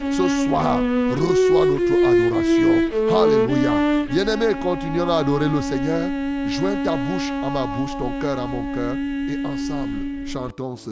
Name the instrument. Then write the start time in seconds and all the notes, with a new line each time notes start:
viola
0.00 C#4
0.60 B3
1.17 F#4
1.77 F4
2.32 E4
2.91 A3
3.48 D4
4.08 C#4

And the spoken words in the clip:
Ce soir, reçois notre adoration. Alléluia. Bien-aimé, continuons à adorer le Seigneur. Joins ta bouche à ma bouche, ton cœur à mon cœur et ensemble chantons ce